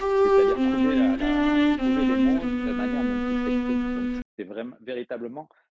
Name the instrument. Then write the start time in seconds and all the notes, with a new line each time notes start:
viola
0.00 G4
0.55 C4
1.20 D4
1.78 C4
2.42 B3